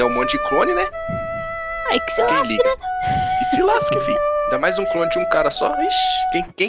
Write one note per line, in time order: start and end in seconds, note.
0.00 0.91 D5
0.91 2.76 E5
2.80 3.67 F#5
3.67 4.59 D5
4.60 5.52 E5
5.52 6.44 F#5